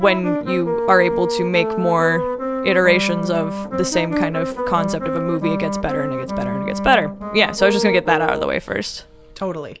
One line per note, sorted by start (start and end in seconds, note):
0.00 0.22 E4
0.22 0.44 D4
0.45 0.64 C4
0.64 1.51 A#3
1.51 1.94 A3
1.95 2.38 B3
2.38 2.81 C4
2.82 3.69 G3
3.69 3.91 C4
3.91 4.09 D#4
4.09 4.31 D4
4.32 4.54 C4
4.55 4.75 B3
4.75 4.96 G3
4.99 5.40 C4
5.40 5.83 G3
5.86 6.27 C4
6.27 7.14 G3
7.19 7.57 G#3
7.57 8.01 A#3
8.04 8.48 D#3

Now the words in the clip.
When you are able to make more iterations of the same kind of concept of a movie, it gets better and it gets better and it gets better. Yeah, so I was just gonna get that out of the way first. Totally.